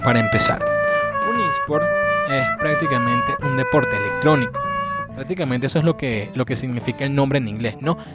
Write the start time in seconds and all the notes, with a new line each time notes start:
0.00 E5
0.59 D5
1.12 C#5
1.72 D5
2.28 E5
2.58 D5
2.83 C#5
3.41 B4
4.53 C#5